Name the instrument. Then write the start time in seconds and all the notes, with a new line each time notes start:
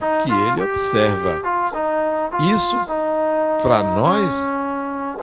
trombone
0.00 D#4
0.29 F4
0.59 G4
1.43 F4
1.73 D#4
2.31 F4
2.87 D#4
4.03 C#4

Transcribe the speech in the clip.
que ele observa. Isso para nós,